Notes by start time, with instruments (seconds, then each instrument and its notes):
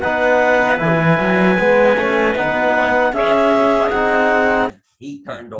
0.00 cello B3, trombone D#4, clarinet B4 F#5
0.77 cello E3, trombone E4, clarinet G#5
1.19 cello F#3
1.58 cello G#3, trombone B3
1.97 cello A3, trombone C#4
2.34 cello B3, trombone D#4, clarinet F#5
3.12 cello C#4, trombone C#4, clarinet G#4 E5
3.89 cello C4, trombone D#4, clarinet F#5